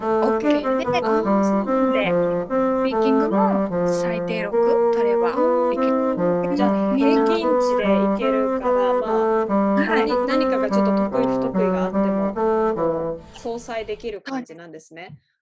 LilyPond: \new Staff \with { instrumentName = "bassoon" } { \time 4/4 \tempo 4 = 146 a4 d'8 c'8 b8 a8 g4 | c'4 f4 c'4 a4 | g4 f2 ais4~ | ais4 b4 c'4 f4 |
g4 a4 b4 g4 | c'4 b4 a4 g4 | a8 b8 c'4 g4 c4 | fis4 g4 a4 e4 | }